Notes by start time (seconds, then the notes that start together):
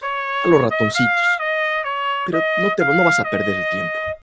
0.01 C#5
0.70 D#5
0.94 F5
1.38 D#5
1.84 C#5
2.32 D#5
2.79 F5
3.24 D#5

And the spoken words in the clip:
a los ratoncitos. Pero no, te, no vas a perder el tiempo